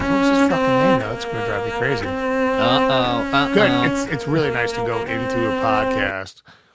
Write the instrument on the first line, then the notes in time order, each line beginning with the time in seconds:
cello
0.00 C#4
0.50 C4
1.01 A#3
2.03 C4
3.06 C#4
4.08 A#3
5.07 C4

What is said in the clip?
what was his fucking name though? That's gonna drive me crazy. Uh oh. Uh Good. It's it's really nice to go into a podcast